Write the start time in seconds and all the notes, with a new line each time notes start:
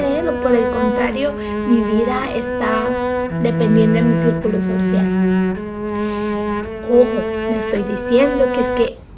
0.00 B3
1.10 G#3
2.23 B3
3.29 E3
4.44 F#3
5.55 G#3
6.64 A3
7.77 B3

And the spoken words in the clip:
de Él, o por el contrario, mi vida está dependiendo de mi círculo social. Ojo, no estoy diciendo que es que,